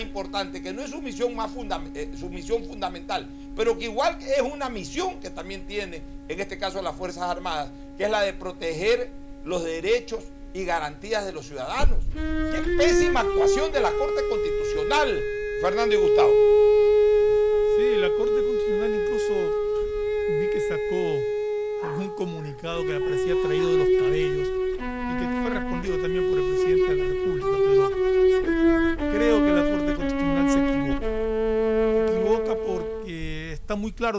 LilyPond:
\new Staff \with { instrumentName = "viola" } { \time 4/4 \tempo 4 = 58 cis'1~ | cis'1~ | cis'2.~ cis'8. dis'16~ | dis'16 f'8 g'8 gis'2~ gis'8.~ |
gis'1~ | gis'2 fis'2 | b4 fis'4. g'8 fis'8 e'8 | d'4 cis'4 a2 | }